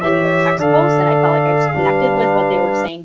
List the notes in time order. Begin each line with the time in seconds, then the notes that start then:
0.00 E3 G4 C#5 E5
0.57 D3 A4 D5 F5
1.74 G3 D4 B4